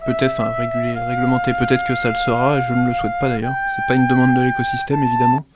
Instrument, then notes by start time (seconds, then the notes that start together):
flute
0.00 E5
0.94 F5
3.41 G5
4.91 A5